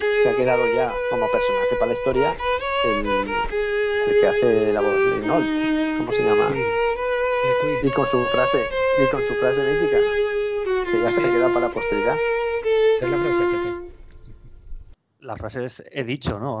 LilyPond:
\new Staff \with { instrumentName = "violin" } { \time 4/4 \tempo 4 = 138 gis'4 ais'4 b'2~ | b'4 ais'8 b'8 cis''4 b'8 ais'8 | gis'2. g'4 | dis'2 gis'4 ais'4 |
b'2 cis''2 | c''4 gis'2.~ | gis'8 fis'8 f'2 ais'4~ | ais'4 a'4 f'2 | }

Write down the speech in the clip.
que ha quedado ya como personaje para la historia, el, el que hace la voz de Nolt, ¿cómo se llama? Le Y con su frase, y con su frase mítica, que ya se queda para la posteridad. Es la frase, Pepe. La frase es he dicho, ¿no?